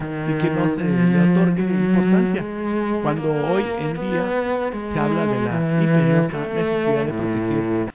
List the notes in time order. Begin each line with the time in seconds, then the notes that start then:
0.00 D#3
0.77 F3
1.58 F#3
2.38 G#3
3.17 A#3
3.95 B3
4.72 G#3
5.50 E3
6.32 A3
7.08 A2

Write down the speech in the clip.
y que no se le otorgue importancia, cuando hoy en día se habla de la imperiosa necesidad de proteger